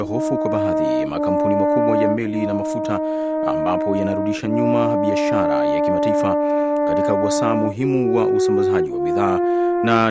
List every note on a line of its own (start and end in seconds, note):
0.00 1.09 D#4
1.09 2.20 D4
2.23 4.42 D#4
4.42 7.75 D4
7.79 8.88 F#4
8.88 9.99 F4